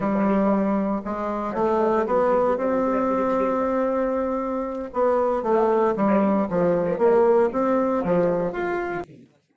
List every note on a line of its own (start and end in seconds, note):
0.00 1.01 G3
1.04 1.54 G#3
1.54 2.05 A3
2.06 2.57 B3
2.57 4.89 C4
4.93 5.42 B3
5.42 5.94 A3
5.96 6.47 G3
6.49 6.98 F3
6.98 7.49 A#3
7.52 8.04 C4
8.04 8.52 F3
8.52 9.04 F4